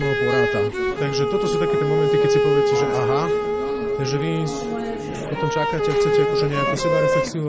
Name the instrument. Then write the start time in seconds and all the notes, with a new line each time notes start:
violin
0.00 G#4
0.73 F#4
0.95 G#4
5.33 A#4
5.77 G#4
6.52 C#5
6.78 C5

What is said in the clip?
mnou poráta. Takže toto sú také tie momenty, keď si poviete, že aha, takže vy potom čakáte a chcete akože nejakú sebareflexiu